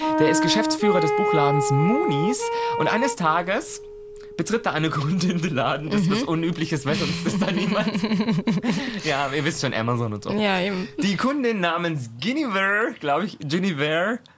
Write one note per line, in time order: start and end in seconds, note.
0.00 0.78 D#4
0.79 2.36 G#4
2.38 3.15 A#4
3.15 11.25 G#4